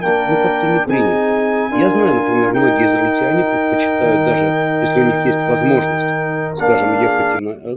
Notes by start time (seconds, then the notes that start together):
0.00 A#3 D4 A#4 G5
0.84 C4 D#4 G#4 G#5
1.70 D4 F4 A#4
2.52 D#4 G5
4.01 D#3
6.58 A#3 D4 F5
6.98 G#4